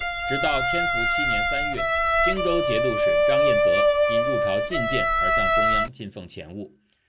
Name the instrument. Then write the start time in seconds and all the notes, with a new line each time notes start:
violin
0.00 F5
1.76 E5
2.36 D5
4.70 E5